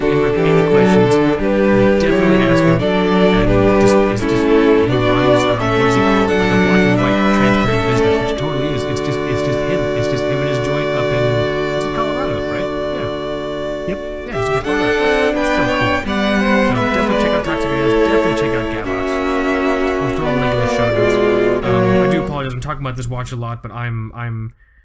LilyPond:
<<
  \new Staff \with { instrumentName = "violin" } { \time 4/4 \tempo 4 = 86 a'2 b'4 cis''4 | d''4 b'4 a'4 d''4 | e''4 fis''4 e''4. d''8~ | d''1~ |
d''1~ | d''8 e''8 fis''4 g''4 fis''4 | e''8 d''8 cis''2 e''4~ | e''4 d''2 cis''4 | }
  \new Staff \with { instrumentName = "violin" } { \time 4/4 fis'8 g'8 a'4 g'2 | a'4 g'4 e'4 fis'4 | a'2 b'4 a'4 | fis'1~ |
fis'1~ | fis'8 g'8 a'4 b'8 cis''8 d''8 c''8 | b'4 a'2 fis'4~ | fis'2 f'4 fis'4 | }
  \new Staff \with { instrumentName = "viola" } { \time 4/4 d'2. e'4 | d'2 cis'4 d'4 | cis'4 d'2 cis'4 | a1~ |
a1~ | a4 d'2 b4~ | b4 e'2 cis'4~ | cis'4 b8 ais8 gis4 ais4 | }
  \new Staff \with { instrumentName = "cello" } { \time 4/4 d8 e8 fis8 d8 g4 fis8 e8 | fis4 g4 a4 b4 | a8 g8 fis4 g4 a4 | d1~ |
d1~ | d4 d'8 c'8 b4 g4 | gis4 a2 ais4~ | ais4 b4 b,4 fis4 | }
>>